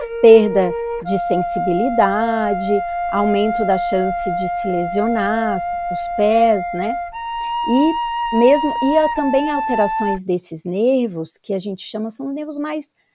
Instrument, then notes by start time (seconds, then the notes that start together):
flute
0.00 A#4
1.04 F5
7.12 A#5
9.14 A5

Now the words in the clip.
perda de sensibilidade, aumento da chance de se lesionar os pés, né? E mesmo e também alterações desses nervos que a gente chama são nervos mais